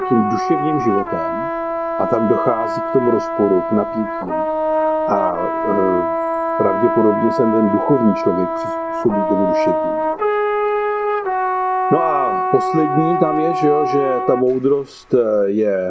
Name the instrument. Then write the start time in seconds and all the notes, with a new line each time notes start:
trombone
0.00 F#4
1.05 E4
4.29 D#4
5.33 E4
9.10 D#4
10.19 G#4
11.25 F#4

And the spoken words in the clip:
tím duševním životem a tam dochází k tomu rozporu, k napětí a e, pravděpodobně se ten duchovní člověk přizpůsobí tomu duševnímu. No a poslední tam je, že, jo, že ta moudrost je,